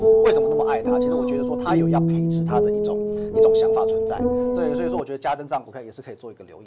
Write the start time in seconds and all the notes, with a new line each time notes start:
0.00 A3
0.84 B3
1.67 E3
2.49 G#3
3.33 A3
4.18 B3